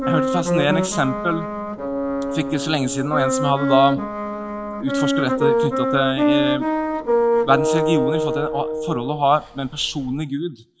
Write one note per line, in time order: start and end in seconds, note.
0.00 0.44 C4
0.44 0.66 F3
0.67 0.89 F#3
0.89 1.76 G#3
1.76 3.08 C#3
3.10 3.53 C4
3.53 3.96 C#4
3.96 4.84 G#3
4.85 5.27 C#4
5.27 5.38 C4
5.38 5.69 A#3
5.69 6.13 C4
6.16 6.59 D4
6.59 7.03 D#4
7.05 7.46 A#3
7.46 9.21 D#3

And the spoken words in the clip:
Jeg hørte et fascinerende eksempel fikk det så lenge siden av en som hadde da utforsket dette knytta til eh, verdens religioner i forholdet å ha med en personlig gud.